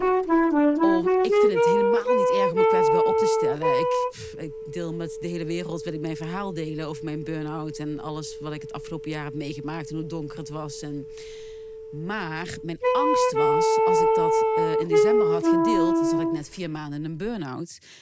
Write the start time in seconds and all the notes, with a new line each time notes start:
0.00 F#4
0.26 E4
0.51 D4
0.77 E4
1.03 F#4
1.28 G#4
1.52 A#4
2.04 B4
2.53 A4
3.61 B4
4.11 A4
12.81 B4
13.31 A4
14.89 G#4
15.39 E4